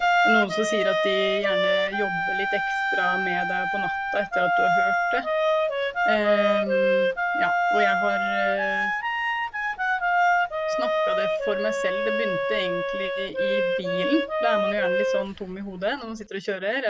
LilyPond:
\new Staff \with { instrumentName = "clarinet" } { \time 4/4 \tempo 4 = 126 f''4 dis''2 d''4 | g''1~ | g''4 f''2 dis''4 | cis''8 f''8 dis''4 c''4 f''4~ |
f''2 gis''4 ais''4 | gis''8 fis''8 f''4 dis''2 | cis''1 | c''4 cis''4 dis''4 c''4 | }